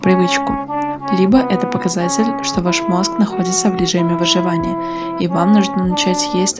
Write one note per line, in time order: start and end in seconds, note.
0.01 0.66 C#4
0.66 0.97 D4
0.97 1.30 C#4
1.31 1.96 B3
1.96 2.61 C#4
2.61 3.25 E4
3.25 3.91 F#4
3.92 5.22 E4
5.25 5.86 C#4
5.86 6.52 D4